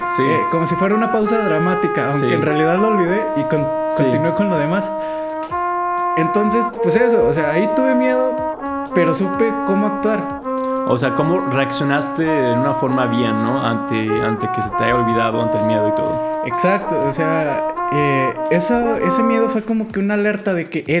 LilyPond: \new Staff \with { instrumentName = "trombone" } { \time 4/4 \tempo 4 = 98 f'4. fis'8 gis'2 | fis'8 f'8 dis'2.~ | dis'4 f'2 ais4 | dis'2 cis'8 c'8 cis'4~ |
cis'4 c'4 cis'2 | dis'4 cis'2 gis'8 fis'8 | f'4 dis'2 f'8 dis'8 | cis'8 dis'8 f'4 dis'8. cis'16 c'4 | }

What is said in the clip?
Sí. Eh, como si fuera una pausa dramática, aunque en realidad lo olvidé y continué con lo demás. Entonces, pues eso, o sea, ahí tuve miedo, pero supe cómo actuar. O sea, cómo reaccionaste de una forma bien, ¿no? Ante, ante que se te haya olvidado, ante el miedo y todo. Exacto, o sea, eh, eso, ese miedo fue como que una alerta de que, eh,